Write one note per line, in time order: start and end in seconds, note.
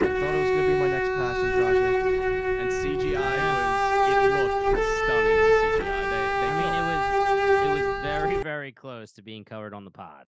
0.03 3.16 F#4
3.16 4.74 G4
4.75 5.80 A4
5.81 8.43 G4